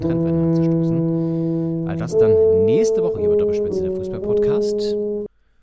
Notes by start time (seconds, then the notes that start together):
0.00 E3
2.10 A3
3.16 G#3
3.69 F#3
4.21 G#3